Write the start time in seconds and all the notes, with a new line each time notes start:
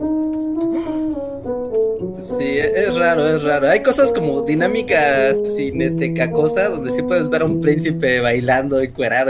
0.00 D#4
0.55 E4
0.85 D#4
1.12 C#4
1.45 B3
1.70 A3
2.00 F#3
2.29 B3
2.59 A3
2.85 B3
3.42 C#4
4.02 A#3
4.58 B3
4.88 A#3
5.13 G#3
5.74 E3
6.30 A#3
6.85 B3
7.45 E3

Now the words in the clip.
Sí, es raro, es raro. Hay cosas como dinámica cineteca cosa, donde sí puedes ver a un príncipe bailando encuerado